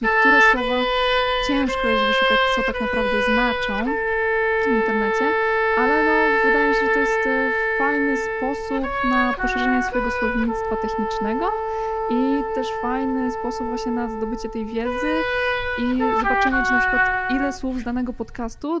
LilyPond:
\new Staff \with { instrumentName = "oboe" } { \time 4/4 \tempo 4 = 109 a'4 b'2 c''4~ | c''4 b'2 a'4~ | a'1~ | a'1 |
cis''4 fis'4 b'4 a'4~ | a'1~ | a'2. b'4~ | b'4 a'8 g'8 fis'2 | }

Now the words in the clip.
niektóre słowa ciężko jest wyszukać, co tak naprawdę znaczą, w internecie, ale no, wydaje mi się, że to jest e, fajny sposób na poszerzenie swojego słownictwa technicznego i też fajny sposób właśnie na zdobycie tej wiedzy i zobaczenie, czy na przykład ile słów z danego podcastu